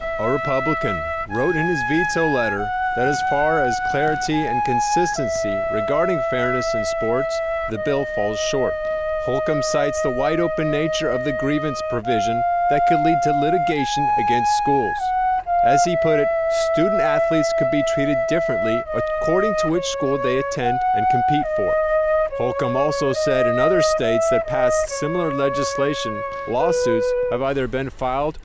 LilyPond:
\new Staff \with { instrumentName = "flute" } { \time 4/4 \tempo 4 = 70 e''4. gis''4. fis''4~ | fis''4 gis''4 e''2~ | e''4 dis''2.~ | dis''2 f''2 |
gis''4. fis''8 f''8 e''4.~ | e''2 dis''4 cis''4 | fis''4 dis''4 cis''4 dis''4 | e''8 dis''8 cis''2 b'4 | }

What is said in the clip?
a Republican, wrote in his veto letter that as far as clarity and consistency regarding fairness in sports, the bill falls short. Holcomb cites the wide open nature of the grievance provision that could lead to litigation against schools. As he put it, student athletes could be treated differently according to which school they attend and compete for. Holcomb also said in other states that passed similar legislation, lawsuits have either been filed